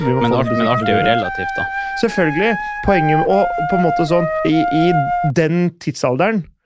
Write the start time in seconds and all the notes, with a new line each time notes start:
0.00 A#4
0.43 D#5
0.82 F5
1.22 G5
2.05 G#5
2.85 G5
3.28 F5
4.07 D#5
4.50 F5